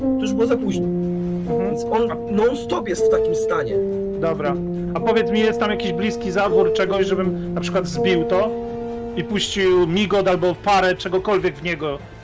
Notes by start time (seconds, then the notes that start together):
0.00 C4
0.72 F3
1.46 A#3
2.96 A3
3.69 G3
4.44 F3
4.99 A#3
6.48 A3
6.86 G3
7.22 F3
7.94 A#3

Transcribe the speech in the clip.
to już było za późno. Mhm, Więc on non-stop jest w takim stanie. dobra. A powiedz mi, jest tam jakiś bliski zawór czegoś, żebym na przykład zbił to i puścił migod albo parę czegokolwiek w niego,